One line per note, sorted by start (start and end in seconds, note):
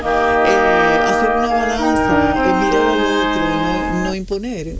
0.00 1.78 D#3
0.00 1.77 A#3
0.00 1.49 G4
0.00 1.47 D#5
1.49 1.76 G#4
1.49 1.78 F5
1.76 4.13 D#4
1.76 2.06 D#4
1.76 2.34 A#4
1.76 2.94 G5
2.06 2.36 D4
2.34 2.65 C4
2.34 4.10 C5
2.69 2.94 A#3
2.94 4.11 G#3
2.94 4.12 G#5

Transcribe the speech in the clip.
eh, hacer una balanza, eh, mirar al otro, no, no imponer.